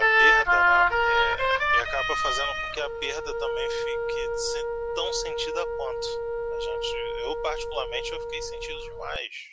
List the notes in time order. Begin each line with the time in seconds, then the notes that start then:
0.00 A4
0.46 F4
0.90 A#4
1.38 C5
1.59 D5
1.84 D#5
2.76 A#4